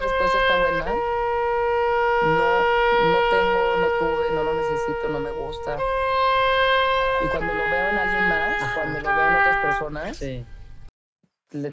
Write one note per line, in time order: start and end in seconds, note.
0.00 0.82 C5
0.85 5.77 A#4
5.77 7.39 C5
7.39 9.04 G#4
9.04 9.86 G4